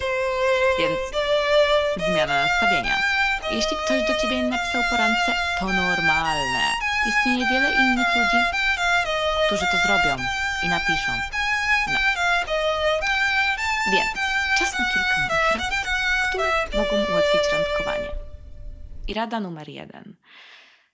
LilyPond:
\new Staff \with { instrumentName = "violin" } { \time 4/4 \tempo 4 = 106 c''2 d''4. dis''8 | f''4 g''4 dis''2 | f''2 g''4 ais''4 | gis''4 g''4 f''4 g''8 f''8 |
dis''4 f''4 g''2 | gis''4 g''8 f''8 dis''4 g''4 | a''4 g''4 fis''4 e''8 fis''16 g''16 | fis''4 e''8 d''2~ d''8 | }